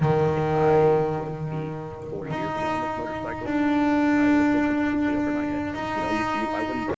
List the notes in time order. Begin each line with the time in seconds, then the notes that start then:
0.00 D#3
2.31 D#4
3.46 D4
5.74 D#4